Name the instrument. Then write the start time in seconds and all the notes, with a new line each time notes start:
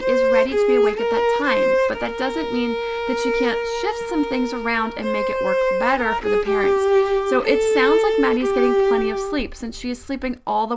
violin
0.00 C5
0.51 G#4
0.97 A#4
1.44 C5
1.92 A#4
5.02 C5
5.98 A#4
6.23 G#4
6.45 G4
7.44 A4
8.40 G4